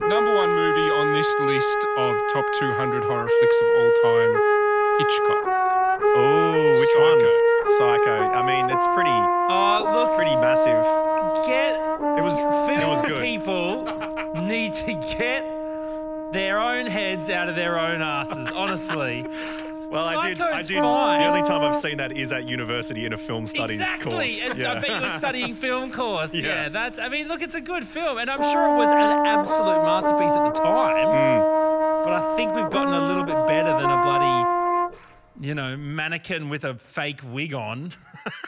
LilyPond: \new Staff \with { instrumentName = "trombone" } { \time 4/4 \tempo 4 = 55 gis'2. ais'4 | gis'4 fis'8 gis'8 ais'4 gis'8 fis'8 | f'4 dis'2 d'4 | dis'1~ |
dis'2. d'4 | dis'1~ | dis'2 d'4 dis'8 d'8 | dis'2 cis'8 dis'8 f'4 | }